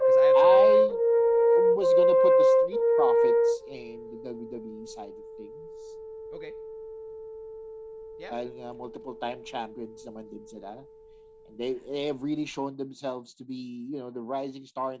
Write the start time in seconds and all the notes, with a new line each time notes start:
0.00 C5
0.90 A#4
1.80 C5
2.72 A#4
3.59 A4